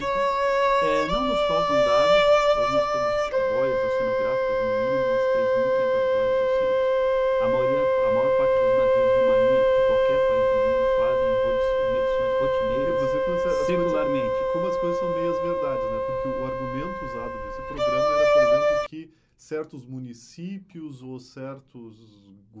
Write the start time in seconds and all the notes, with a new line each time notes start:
0.00 C#5
1.09 D5
3.31 C5
17.77 D5